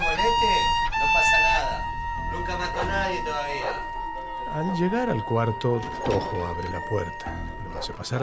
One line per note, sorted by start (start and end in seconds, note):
0.00 0.17 G#5
0.17 0.88 A#5
0.91 1.61 A5
1.61 7.96 A#5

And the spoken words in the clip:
moleste, no pasa nada. Nunca mató a nadie todavía. Al llegar al cuarto, Tojo abre la puerta, lo hace pasar